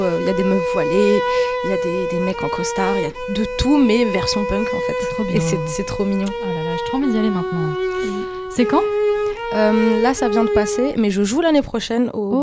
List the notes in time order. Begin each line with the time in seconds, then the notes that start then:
0.00 B4
2.32 A#4
3.14 B4
6.26 A#4
7.01 F#4
8.58 G#4
9.35 A#4
10.16 G#4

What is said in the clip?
Euh, Il y a des meufs voilées, il y a des, des mecs en costard, il y a de tout, mais version punk en fait. Trop bien. Et c'est c'est trop mignon. Oh là là, j'ai trop envie d'y aller maintenant. C'est quand? Euh, là, ça vient de passer, mais je joue l'année prochaine au Oh.